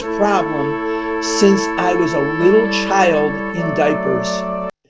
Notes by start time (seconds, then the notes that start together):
0.00 A3 E4 A4 C#5
2.38 G3
3.53 F#3 A3 D5